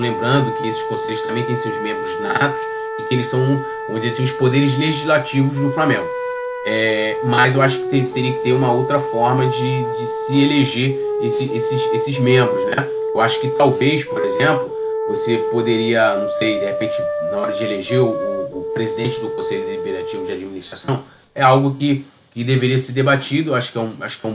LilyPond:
\new Staff \with { instrumentName = "horn" } { \time 4/4 \tempo 4 = 94 a'1~ | a'1~ | a'8. b'2 a'4 fis'16~ | fis'8. a'2.~ a'16~ |
a'4 gis'4 a'4 b'4 | a'2 b'4 a'4~ | a'4 d''2. | cis''4 a'2. | }